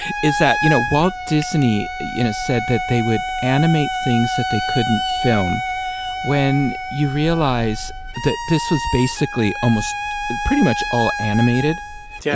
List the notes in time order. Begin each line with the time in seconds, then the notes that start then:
0.00 G#5
1.03 F#5
8.14 A#5
9.16 G#5